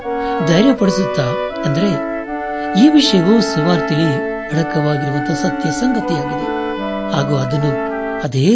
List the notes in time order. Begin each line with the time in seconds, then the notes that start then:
0.00 A#3 C#4 C#5 F#5
0.38 E5
0.76 B3 F#4 B4 D5
1.49 C#4 E4 E5
1.90 A4
2.25 D4 F#5
2.99 A3 C#4 E5
4.48 D4 F#5
5.26 C#4
5.98 B3 B4
6.38 A3
6.76 G3 E5
7.49 A3 C#4 A4
7.90 G4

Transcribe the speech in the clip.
ಧೈರ್ಯಪಡಿಸುತ್ತಾ ಅಂದರೆ, ಈ ವಿಷಯವು ಸುವಾರ್ತಿಲಿ ಅಡಕವಾಗಿರುವಂತಹ ಸತ್ಯ ಸಂಗತಿಯಾಗಿದೆ. ಹಾಗೂ ಅದನ್ನು ಅದೇ